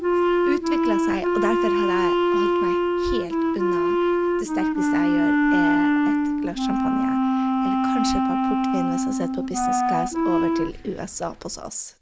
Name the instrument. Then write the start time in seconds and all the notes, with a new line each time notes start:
clarinet
0.00 F4
0.60 E4
1.20 F4
3.27 E4
3.56 F4
4.44 D#4
4.73 D4
6.54 C4
9.50 B3
10.11 E4